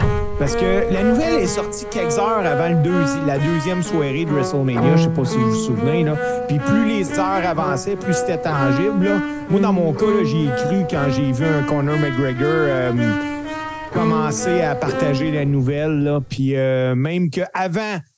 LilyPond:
\new Staff \with { instrumentName = "double bass" } { \time 4/4 \tempo 4 = 125 gis4 ais4 b8 ais8 gis4 | ais4 b4 cis'4 dis'4 | gis4 fis4 e4 a4 | ais8. b4 cis'4 d'8 e'8 fis16~ |
fis8. b4 cis'4 d'4 g16~ | g8. a4 b4 c'4 d'16~ | d'8. e'4 f'4~ f'16 d'4 | dis'4 a4 b4 c'4 | }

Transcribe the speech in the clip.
Parce que la nouvelle est sortie quelques heures avant le la deuxième soirée de WrestleMania. Je sais pas si vous vous souvenez. Là. Puis plus les heures avançaient, plus c'était tangible. Moi, dans mon cas, j'y ai cru quand j'ai vu un Conor McGregor euh, commencer à partager la nouvelle. Puis euh, même qu'avant